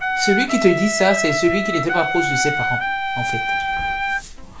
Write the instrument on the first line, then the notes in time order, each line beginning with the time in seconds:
trumpet
0.00 F#5
0.48 E5
1.88 F#5
2.80 G5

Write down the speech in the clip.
Celui qui te dit ça, c'est celui qui n'était pas proche de ses parents, en fait.